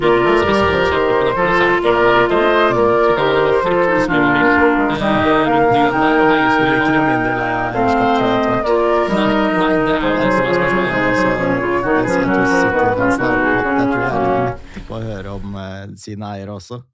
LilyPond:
<<
  \new Staff \with { instrumentName = "flute" } { \time 4/4 \tempo 4 = 132 d''2 c''2 | d''4 dis''4 d''4 c''4~ | c''4 ais'2 dis''4 | f''4 g''2.~ |
g''4 f''4 dis''4 d''4 | dis''2 c''4 cis''4 | c''4 cis''4. b'8 ais'4 | b'4 ais'8 gis'4. fis'4 | }
  \new Staff \with { instrumentName = "oboe" } { \time 4/4 ais'2. a'4 | ais'4 c''4 ais'2 | a'4 f'2 g'4 | ais'1~ |
ais'4 c''2 ais'4~ | ais'2 gis'2~ | gis'2 fis'8 gis'8 fis'4~ | fis'8 f'8 fis'4. f'8 cis'4 | }
  \new Staff \with { instrumentName = "clarinet" } { \time 4/4 f'4 g'2 f'4~ | f'2. g'4 | f'8 dis'8 d'2 dis'4~ | dis'8 d'8 dis'2.~ |
dis'4 c'2 f'4 | dis'2. f'4 | dis'4 cis'8 f'8 dis'8 cis'4. | b8 cis'8 dis'4 cis'8. b16 ais4 | }
  \new Staff \with { instrumentName = "bassoon" } { \time 4/4 ais8 a8 g8 f8 dis4 f4 | ais4 a4 ais4 dis4 | f4 ais,4 ais8 gis8 g8 dis8 | ais4 dis2 dis'4~ |
dis'4 a2 ais4 | g4 dis4 gis8 fis8 f8 fis8 | gis8 fis8 f8 cis8 dis8 f8 fis8 f8 | dis8 cis8 b,4 cis4 fis,4 | }
>>